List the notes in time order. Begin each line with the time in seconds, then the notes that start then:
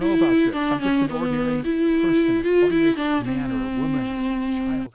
0.01 E4
0.52 D4
0.79 C#4
1.09 B3
1.64 E4
2.43 F4
2.70 E4
2.96 D4
3.25 C4